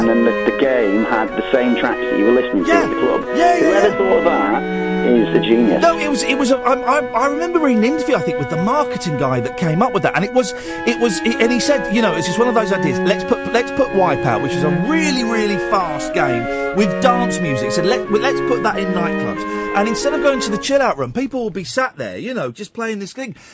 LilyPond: <<
  \new Staff \with { instrumentName = "trumpet" } { \time 4/4 \tempo 4 = 93 dis''4 e''4 fis''4 dis''4 | cis''4 dis''4 e''4 fis''4 | gis''2 fis''2~ | fis''1~ |
fis''8 gis''2 a''4. | gis''1~ | gis''8 fis''8 f''4 dis''2 | cis''4 dis''4 c''4 ais'8 c''16 cis''16 | }
  \new Staff \with { instrumentName = "horn" } { \time 4/4 c''4 cis''2 b'4 | gis'8 ais'8 b'2 a'4 | gis'8 a'8 b'2.~ | b'1~ |
b'4. cis''2~ cis''8~ | cis''2.~ cis''8 c''8 | cis''8 dis''4 cis''4~ cis''16 ais'16 c''4 | gis'4 ais'4 gis'2 | }
  \new Staff \with { instrumentName = "viola" } { \time 4/4 gis'2 fis'2 | e'4 fis'4 b8 cis'8 dis'4 | e'2 dis'2~ | dis'1~ |
dis'8 e'2 fis'4.~ | fis'4. f'4. dis'8 f'8~ | f'8 dis'8 f'8 gis'8 ais'8 dis'8 gis'8 fis'8 | f'4 dis'2 f'8 cis'8 | }
  \new Staff \with { instrumentName = "cello" } { \time 4/4 gis4 cis'8 b8 ais4 b4 | cis'4 b8 a8 gis4 fis4 | e8 fis8 gis8 a8 b2~ | b1~ |
b8 e'8 dis'8 cis'8 b8 a8 gis8 fis8~ | fis8 cis'4 cis8 dis8 f8 fis8 gis8 | ais8 c'8 cis'4 fis4 gis4 | cis4 g4 gis8 ais8 cis'8 ais8 | }
>>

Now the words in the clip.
and then the, the game had the same tracks that you were listening to Yeah. at the club. Yeah, yeah, Whoever yeah. thought of that is a genius. No, it was it was. A, I, I, I remember reading an interview, I think, with the marketing guy that came up with that, and it was it was, and he said, you know, it's just one of those ideas. Let's put let's put Wipeout, which is a really really fast game with dance music. He said let well, let's put that in nightclubs, and instead of going to the chill out room, people will be sat there, you know, just playing this thing,